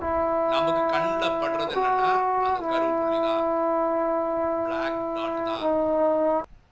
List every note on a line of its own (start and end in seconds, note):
0.00 1.72 E4
1.75 2.59 F#4
2.59 5.59 E4
5.59 6.44 D#4